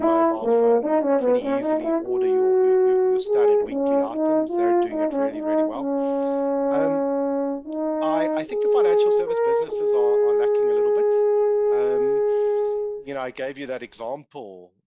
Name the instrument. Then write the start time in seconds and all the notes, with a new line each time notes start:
horn
0.00 E4
0.41 A#3
0.83 D#4
1.01 C#4
1.20 B3
1.41 C#4
1.60 D#4
1.83 E4
2.04 F#4
3.25 G#4
3.69 C#4
4.10 D#4
4.48 F4
4.90 D#4
5.10 C#4
5.32 D#4
5.72 C#4
7.64 D#4
8.48 G#4
9.26 A#4
9.68 G#4